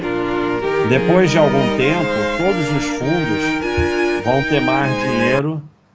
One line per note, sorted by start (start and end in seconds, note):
0.00 0.62 A#2
0.00 0.60 D4
0.00 0.61 F4
0.00 1.22 A#4
0.61 0.92 D#3
0.61 2.42 D#4
0.61 0.90 G4
0.90 1.22 F3
0.90 1.20 G#4
1.21 1.80 G3
1.21 1.79 A#4
1.21 1.80 D#5
1.79 2.40 G#3
1.79 2.39 C5
1.79 3.00 F5
2.40 3.00 A#3
2.40 3.00 D4
2.40 4.81 A#4
3.00 3.61 D#3
3.00 3.60 D#4
3.00 3.61 G5
3.61 4.22 D4
3.61 4.21 F4
3.61 4.21 G#5
4.21 5.39 D#4
4.21 4.80 D#4
4.21 4.83 G5
4.80 5.39 G#3
4.80 5.39 C5
4.80 5.39 G#5